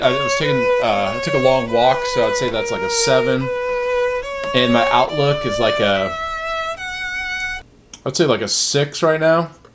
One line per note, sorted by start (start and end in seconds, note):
0.02 0.41 C#5
0.41 0.83 B4
0.83 1.67 C#5
1.67 2.51 B4
2.53 3.38 A#4
3.39 4.22 B4
4.22 5.06 C#5
5.09 5.93 D5
5.95 6.76 E5
6.76 7.61 F#5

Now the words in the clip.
I, was taking, uh, I took a long walk, so I'd say that's like a seven. And my outlook is like a, I'd say like a six right now.